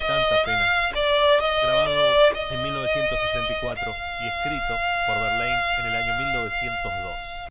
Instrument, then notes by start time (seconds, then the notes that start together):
violin
0.00 D#5
0.45 F5
0.94 D5
1.40 D#5
1.85 D5
2.34 D#5
3.76 F5